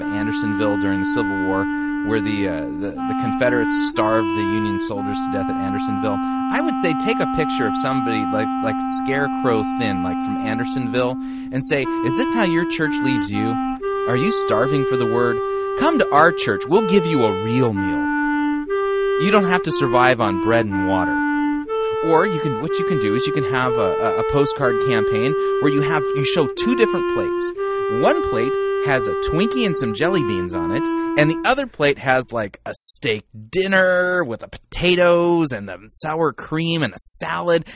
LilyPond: \new Staff \with { instrumentName = "clarinet" } { \time 4/4 \tempo 4 = 61 d'2. c'8 d'8 | e'4 c'2.~ | c'1 | e'4 d'8 c'8 g'2~ |
g'4 a'4 d'4 g'4 | f'8 e'8 d'4 a'4 g'4 | a'4 g'2 f'4 | g'2~ g'8 f'8 e'4 | }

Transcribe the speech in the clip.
Andersonville during the Civil War, where the, uh, the the Confederates starved the Union soldiers to death at Andersonville? I would say take a picture of somebody like like Scarecrow Thin, like from Andersonville, and say, "Is this how your church leaves you? Are you starving for the word? Come to our church. We'll give you a real meal." You don't have to survive on bread and water. Or you can what you can do is you can have a, a postcard campaign where you have you show two different plates. One plate has a Twinkie and some jelly beans on it, and the other plate has like a steak dinner with the potatoes and the sour cream and a salad